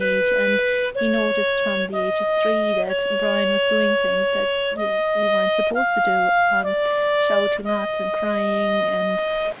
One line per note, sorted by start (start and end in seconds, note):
0.00 0.94 B4
0.94 1.90 C#5
1.92 2.86 D#5
2.86 4.76 C#5
4.76 5.71 D#5
5.74 6.63 F5
6.63 7.58 D5
7.64 9.52 D#5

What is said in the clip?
age. And he noticed from the age of three that Brian was doing things that you you weren't supposed to do, um, shouting lot and crying, and